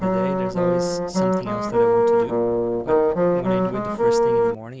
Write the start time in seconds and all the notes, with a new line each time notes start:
0.00 F#3
0.54 F3
1.14 F#3
1.44 G#3
1.71 A#3
2.26 A#2
2.86 D#3
3.14 F3
3.43 F#3
3.72 G#3
3.97 A#3